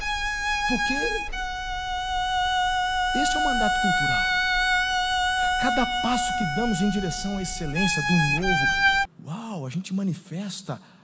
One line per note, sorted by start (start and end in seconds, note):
0.00 1.29 G#5
1.32 7.74 F#5
7.74 8.38 G#5
8.42 9.05 G5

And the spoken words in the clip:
Porque este é o mandato cultural. Cada passo que damos em direção à excelência, do novo, uau, a gente manifesta